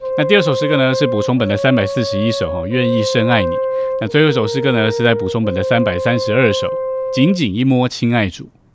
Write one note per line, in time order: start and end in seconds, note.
0.00 1.35 C5
1.36 2.70 C#5
2.70 4.05 C5
4.05 5.40 A#4
5.41 7.42 C5